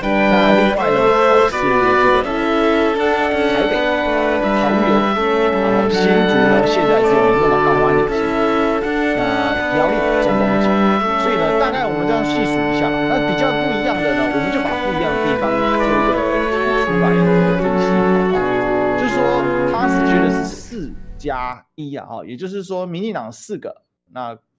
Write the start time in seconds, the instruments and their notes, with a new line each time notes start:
0.00 cello G3, horn D4, violin B4, oboe G5
0.74 cello A3, horn A4, violin C5, oboe E5
1.51 cello B3, horn F#4, violin B4, oboe D5
2.24 cello C#4, horn E4, violin A4, oboe E5
2.94 horn D4, cello D4, oboe F#5
3.31 cello C#4
3.72 cello B3, violin B4
4.05 cello A3
4.43 cello G3, oboe E5
5.14 cello A3, horn C#4, violin A4
5.53 cello G3
5.89 cello F#3, horn D4, oboe F#5
6.27 cello G3
6.62 cello A3, oboe E5
6.99 horn C#4, oboe D5
7.34 cello D3, horn F#4
8.08 cello C#4, horn E4, oboe E5
8.82 horn D4, cello D4, oboe F#5
9.18 cello C#4
9.58 cello B3, violin B4
9.89 cello A3
10.27 cello G3, oboe E5
11.01 cello A3, horn C#4, violin A4
11.73 cello D3, horn D4, oboe F#5
13.98 cello D4
14.31 cello C#4
14.68 cello B3, violin B4
15.02 cello A3
15.38 cello G#3, horn E4, oboe E5
15.79 oboe D5
16.14 cello A3, oboe C#5
16.49 horn F#4, violin A4
16.86 cello F3, horn C#4, violin G#4
17.25 oboe B4
17.59 cello F#3, violin F#4, oboe A4
18.33 cello B2, horn D4, oboe G#4
19.06 cello C#3, horn C#4, violin F4
19.41 horn B3
19.76 cello F#3, horn A3, violin C#4, oboe F#4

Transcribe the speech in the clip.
那另外呢，哦，是这个。呃，台北啊，桃园，然后新竹呢，现在是由民众党高虹安领先。那苗栗中东锦啊，所以呢，大概我们这样细数一下啦。那比较不一样的呢，我们就把不一样的地方做一个提出来，这个分析好了啊。就是说，他是觉得是四加一啊，也就是说，民进党四个，那